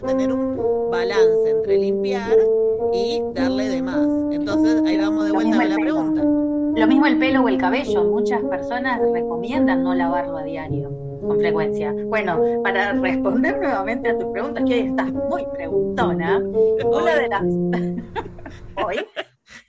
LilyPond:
\new Staff \with { instrumentName = "tuba" } { \time 4/4 \tempo 4 = 107 c'4 ais4 a4 g4 | a4 ais4 c'4 d'4 | dis'2. d'4 | dis'4 c'4 gis4 cis'4 |
ais4 c'4 cis'4 cis4 | gis2 ais4 c'4 | cis'4 ais4 c'4 cis'4 | g8 f8 g8 a8 ais4 f4 | }